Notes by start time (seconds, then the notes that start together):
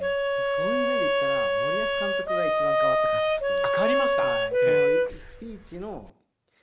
0.00 C#5
2.26 D#5
3.40 C#5
4.51 B4